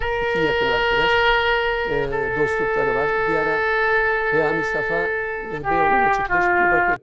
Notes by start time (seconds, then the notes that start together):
0.00 A#4
2.11 A4
5.63 G4
6.29 F4